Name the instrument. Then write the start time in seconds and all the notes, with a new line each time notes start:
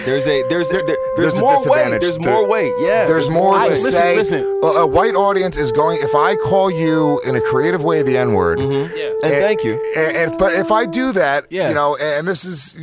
horn
0.00 C5
2.22 B4
3.34 G4
5.53 A4
6.68 B4
7.23 A4
7.75 G#4
8.89 A4
10.00 E4